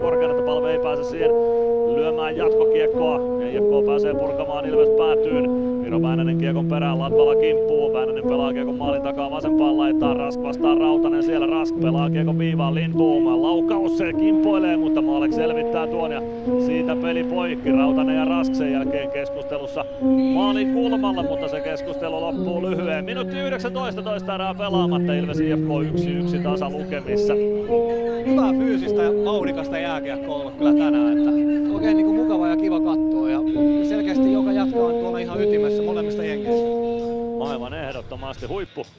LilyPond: \new Staff \with { instrumentName = "tuba" } { \time 4/4 \tempo 4 = 51 b4 ais4 a8 b8 gis8 cis'8 | a8 b8 e4 a4 b8 cis'8 | dis'8 b8 e'4 e4 e'4 | dis'4 ais4 b4 c'4 |
cis'4 c'4 cis'4 fis4~ | fis4 f8 dis8 f8 fis8 gis8 ais8 | c'8 gis8 cis'4 d'4 dis'4~ | dis'8 d'8 c'8 ais8 gis4 ais4 | }